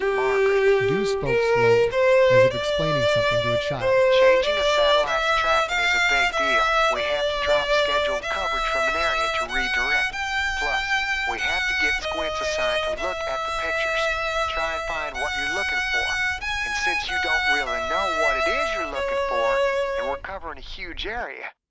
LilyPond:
\new Staff \with { instrumentName = "violin" } { \time 4/4 \tempo 4 = 95 g'2 ais'4 c''4 | d''2 c''4 d''4 | e''4 f''4 e''4 d''4~ | d''4 e''2 fis''4 |
g''2 fis''4 dis''4~ | dis''8 e''2.~ e''8 | fis''2 gis''4 fis''4 | e''2 cis''2 | }